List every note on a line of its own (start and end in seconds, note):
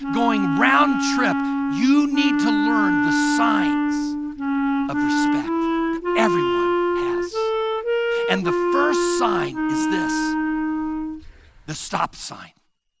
0.00 2.10 C#4
2.10 4.34 D4
4.36 4.89 C#4
4.89 5.43 D4
5.43 5.99 E4
6.02 7.28 F4
7.30 7.83 A4
7.83 8.39 A#4
8.42 9.50 F4
9.50 11.18 D#4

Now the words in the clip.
going round trip, you need to learn the signs of respect that everyone has. And the first sign is this the stop sign.